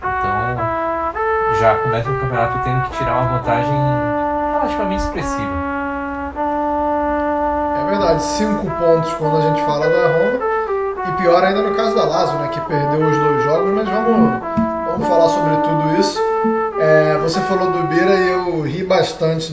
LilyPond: \new Staff \with { instrumentName = "trombone" } { \time 4/4 \tempo 4 = 104 fis'4 e'4 a'4. g'8 | fis'4 e'4 d'2~ | d'4 cis'2 d'4~ | d'2. e'4 |
d'4 b'4 a'8 g'8 fis'4 | g'4 e'4 d'8 a'4 g'8 | fis'4 e'4 d'2 | a'4 g'4 fis'2 | }